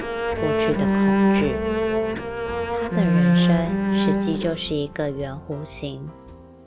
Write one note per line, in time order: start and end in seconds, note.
0.00 0.36 A#3
0.36 0.73 A3
0.75 1.43 G3
1.43 2.16 A3
2.18 2.90 A#3
2.90 3.64 F3
3.66 4.39 G3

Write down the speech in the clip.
过去的恐惧。他的人生实际就是一个圆弧形。